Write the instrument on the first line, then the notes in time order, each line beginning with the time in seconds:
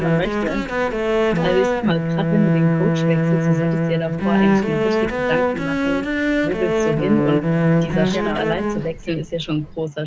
cello
0.00 E3
0.23 G#3
0.47 C#4
0.68 B3
0.91 A3
1.36 B3
1.86 E3
4.20 G3
4.62 A3
5.09 B3
5.58 C#4
6.04 D4
6.52 A3
6.97 D3
7.42 E3
7.92 F#3
8.12 G#3
8.37 A3
8.56 G#3